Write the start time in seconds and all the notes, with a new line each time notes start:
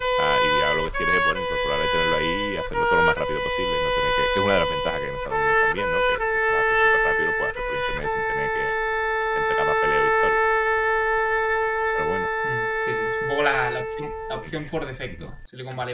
0.00 B4
0.93 C#5
1.34 B4
2.73 A#4
3.15 B4
5.30 A4
5.76 B4
6.18 A4
7.55 B4
8.03 A4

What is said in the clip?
Ah, y ya lo que quieres es bueno, incorporarlo y tenerlo ahí y hacerlo todo lo más rápido posible y no tener que que es una de las ventajas que hay en Estados Unidos también, ¿no? Que lo puedes hacer súper rápido, lo puedes hacer por internet sin tener que entregar papeleo e historia. Pero bueno. Mm, Sí, sí, es un poco la, la opción, la opción por defecto, Silicon Valley